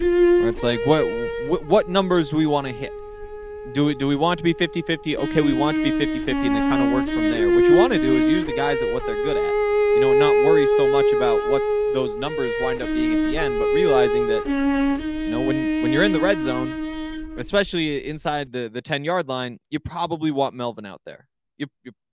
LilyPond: \new Staff \with { instrumentName = "viola" } { \time 4/4 \tempo 4 = 110 f'4 ais'2 gis'4~ | gis'1~ | gis'4. dis'2 cis'8~ | cis'4 dis'8 f'4 dis'4 ais'8~ |
ais'8 gis'2.~ gis'8~ | gis'2~ gis'8 ais'4 dis'8~ | dis'8 gis'2 cis'4 dis'8~ | dis'1 | }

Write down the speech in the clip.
where it's like, what what, what numbers do we want to hit? do we do we want to be 50-50 okay we want to be 50-50 and they kind of worked from there what you want to do is use the guys at what they're good at you know not worry so much about what those numbers wind up being at the end but realizing that you know when when you're in the red zone especially inside the the 10 yard line you probably want melvin out there you, you